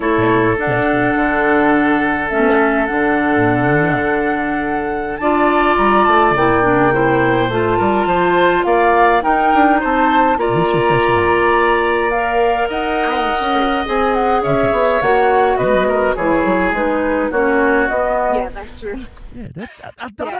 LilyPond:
<<
  \new Staff \with { instrumentName = "flute" } { \time 4/4 \tempo 4 = 104 cis''4 fis''2. | e''4 fis''2.~ | fis''4 a''4 ais''8 a''8 g''4~ | g''4 a''2 f''4 |
g''4 a''4 ais''2~ | ais''4 f''4 fis''2 | gis''8 fis''8 e''4 fis''4 dis''4 | cis''4 b'4 cis''4 dis''4 | }
  \new Staff \with { instrumentName = "oboe" } { \time 4/4 a'1~ | a'1~ | a'4 d''2. | c''4. ais'8 c''4 d''4 |
ais'4 c''4 d''2~ | d''2 dis''2~ | dis''4 cis''2 b'8 ais'8 | gis'2 fis'2 | }
  \new Staff \with { instrumentName = "clarinet" } { \time 4/4 e'4 d'2. | cis'4 d'2.~ | d'4 f'2 e'8 d'8 | e'4 f'2. |
dis'2 f'2~ | f'4 ais'2. | gis'2 fis'2 | e'4 dis'4 cis'4 b4 | }
  \new Staff \with { instrumentName = "bassoon" } { \time 4/4 a4 d'4 d2 | a4 d2.~ | d4 d'4 g8 a8 ais4~ | ais4 a8 g8 f4 ais4 |
dis'8 d'8 c'4 ais2~ | ais2 dis'4~ dis'16 cis'8. | c'4 cis'8 b8 ais4 b4 | e8 fis8 gis4 ais4 b4 | }
>>